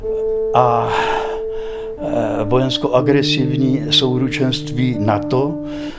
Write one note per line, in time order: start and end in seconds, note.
0.00 1.97 A3
1.97 2.95 D4
2.95 4.92 D3
4.92 5.90 D4